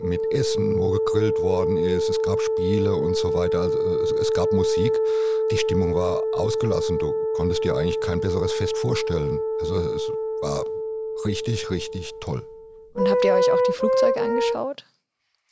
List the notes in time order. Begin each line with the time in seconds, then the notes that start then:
0.00 A4
12.95 B4
13.78 C5
14.16 A#4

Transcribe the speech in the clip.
mit Essen, wo gegrillt worden ist. Es gab Spiele und so weiter. Also es, es gab Musik. Die Stimmung war ausgelassen. Du konntest dir eigentlich kein besseres Fest vorstellen. Also es war richtig, richtig toll. Und habt ihr euch auch die Flugzeuge angeschaut?